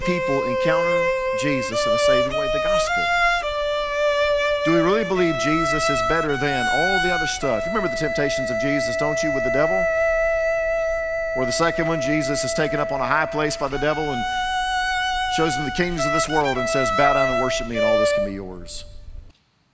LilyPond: \new Staff \with { instrumentName = "violin" } { \time 4/4 \tempo 4 = 105 c''2. d''4 | dis''4 f''4 d''2~ | d''4 e''2 fis''4~ | fis''4 e''2.~ |
e''1~ | e''1 | fis''1 | e''8 fis''16 g''16 e''2 d''4 | }